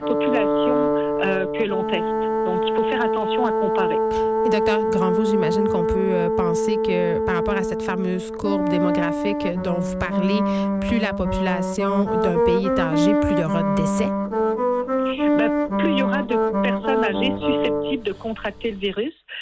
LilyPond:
\new Staff \with { instrumentName = "bassoon" } { \time 4/4 \tempo 4 = 107 d2. a4~ | a1~ | a1~ | a2. d'4~ |
d'4 fis4 g2 | fis4 g8 a8 ais8 c'8 d'4 | g4. a8 b8 c'8 d'4 | g4 a8 g8 a8 g,8 d4 | }